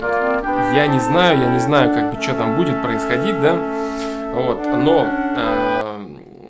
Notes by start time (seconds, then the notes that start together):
0.00 A#3 F4 D5
0.20 C4
0.41 B3 D4 G4 G5
0.82 C4 D#4 A5
1.05 A4
1.27 C#4 E4 G5
1.69 D4 F#5
2.13 A3 C#4 E5
4.56 D4 F#5
5.00 C#4
5.41 B3 B4 G5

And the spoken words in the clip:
я не знаю, я не знаю, как бы, что там будет происходить, да, вот, но э,